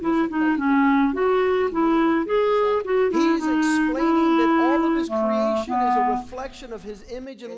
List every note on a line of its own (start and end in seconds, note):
0.00 0.28 E4
0.29 0.57 D#4
0.57 1.13 C#4
1.13 1.69 F#4
1.71 2.25 E4
2.25 2.82 G#4
2.84 3.10 F#4
3.10 3.38 E4
3.38 3.94 D#4
3.95 5.07 E4
5.07 5.63 A3
5.67 6.23 B3